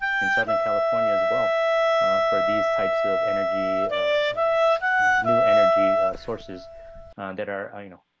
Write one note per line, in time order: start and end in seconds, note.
0.00 0.44 G5
0.46 3.90 E5
3.90 4.34 D5
4.35 4.79 E5
4.80 5.24 F#5
5.24 6.13 E5